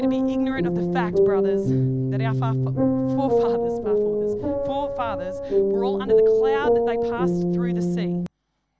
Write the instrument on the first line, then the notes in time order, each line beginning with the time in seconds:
tuba
0.00 C4
0.57 F3
1.13 G3
1.64 C3
2.76 C4
3.28 A#3
3.82 G#3
4.42 C#4
5.50 G3
6.07 A3
6.63 A#3
7.18 F3